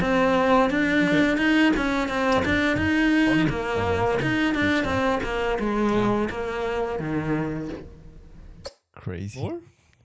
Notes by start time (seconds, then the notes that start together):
0.00 C4
0.70 D4
1.37 D#4
1.76 C#4
2.08 C4
2.45 D4
2.77 D#4
3.49 A#3
4.21 D#4
4.54 D4
4.84 C4
5.23 A#3
5.59 G#3
6.29 A#3
6.99 D#3